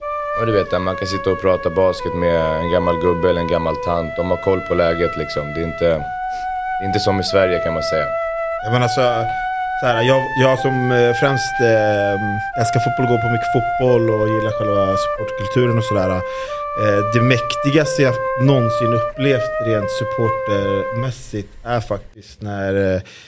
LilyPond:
\new Staff \with { instrumentName = "flute" } { \time 4/4 \tempo 4 = 91 d''4 cis''2 b'4~ | b'2 e''2~ | e''4 fis''2 e''4~ | e''4 fis''2 a''4 |
g''2. f''4~ | f''4 c''4 d''4 c''4~ | c''4 d''2 c''4 | d''4 dis''4 c''2 | }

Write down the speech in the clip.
men du vet, man kan sitta och prata basket med en gammal gubbe eller en gammal tant. De har koll på läget liksom. Det är inte, det är inte som i Sverige kan man säga. Jag menar så, alltså, så här, jag, jag som eh, främst eh, älskar fotboll, går på mycket fotboll och gillar själva supportkulturen och sådär. Eh, det mäktigaste jag någonsin upplevt rent supportermässigt är faktiskt när eh,